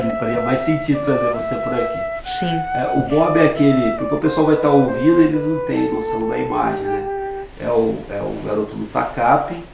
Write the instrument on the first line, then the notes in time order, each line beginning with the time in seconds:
flute
0.00 E5
0.92 D5
1.33 E5
2.23 F#5
3.09 D5
3.55 E5
3.97 D5
4.23 C5
4.44 B4
4.87 C5
5.32 B4
5.74 A4
6.61 G4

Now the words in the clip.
faria- mais sentido trazer você por aqui. Sim. É, o Bob é aquele, porque o pessoal vai estar ouvindo, eles não têm noção da imagem, né? É o, é o garoto do tacape,